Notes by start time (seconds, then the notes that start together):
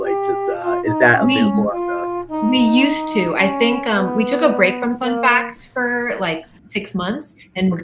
0.00 G4
0.59 F4
0.83 D#4
1.10 C#4
1.69 F4
2.26 D#4
3.33 C#4
3.92 B3
4.98 A#3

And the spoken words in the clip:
Like just uh is that We- available on the We used to. I think um, we took a break from Fun Facts for like six months, and